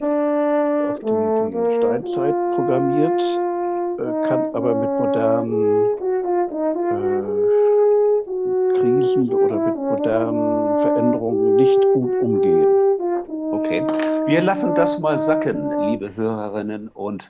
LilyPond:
\new Staff \with { instrumentName = "horn" } { \time 4/4 \tempo 4 = 120 d'2 a4 ais4 | f'1 | dis'4 cis'2 gis'4 | fis'8 f'8 dis'8 f'8 fis'8 gis'4.~ |
gis'8 fis'2 g'8 e'8 cis'8 | d'16 e'16 d'2 g'4. | fis'8 g'4. f'8 dis'4.~ | dis'4 d'4 dis'4 d'4 | }